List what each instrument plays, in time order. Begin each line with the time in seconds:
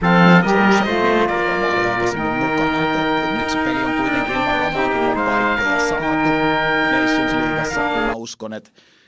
0.01 cello F3, saxophone C4, trumpet A4, oboe F5
0.41 cello G3, saxophone G4, trumpet A#4, oboe D#5
0.85 cello A3, saxophone F4, trumpet C5
1.27 cello A#3, trumpet A#4, oboe D5
1.72 cello A#2
2.12 cello D#3, saxophone D#4, oboe G5
3.42 cello D#4
3.65 oboe F5
3.86 oboe G5
4.05 cello D4
4.27 cello C4, saxophone D4, trumpet D5
4.50 cello B3
4.72 cello C4, saxophone D#4, trumpet G4
4.91 cello A#3
5.14 cello G#3, trumpet C5, oboe F5
5.57 cello A#3, saxophone D4, trumpet A#4
5.99 cello D#3, saxophone D#4, oboe G5
6.84 cello D#4
7.30 cello D#3
7.69 cello A#3, saxophone D4, oboe F5
7.95 trumpet G#4